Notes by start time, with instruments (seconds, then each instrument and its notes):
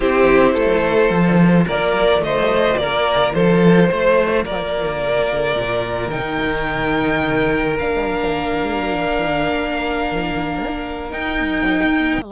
0.00 cello C4, viola E4, violin G4 C5
0.53 cello A3, violin A4
1.10 cello F3, viola F4
1.66 cello A#3, violin A#4 D5
2.19 cello A3, violin D#5
2.25 violin C5
2.77 cello A#3, violin A#4 D5
3.33 cello F3, violin A4 C5
3.89 cello A3, violin C5
4.45 cello A#3, violin A#4 D5
5.55 cello A#2
6.10 cello D#3, viola D#4, violin G5
7.78 cello A#3, viola D4, violin F5
11.10 viola D#4, cello D#4, violin G5